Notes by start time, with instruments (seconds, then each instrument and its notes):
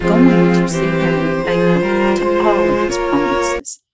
0.00 cello F3, viola G#3, violin C4 F4
0.68 cello E3, viola C4, violin G4 C5
1.44 cello F3, viola F4, violin G#4
1.82 cello G3, violin A#4
2.18 cello G#3, violin C5
2.88 cello A#3, violin A#4 C#5